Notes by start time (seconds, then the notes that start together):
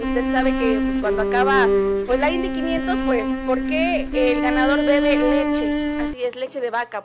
0.00 C4
1.04 G3
2.09 C4
4.12 D4